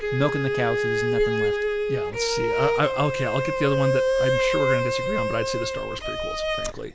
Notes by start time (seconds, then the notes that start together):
0.00 G#4
2.13 A#4
2.82 C5
6.01 D#5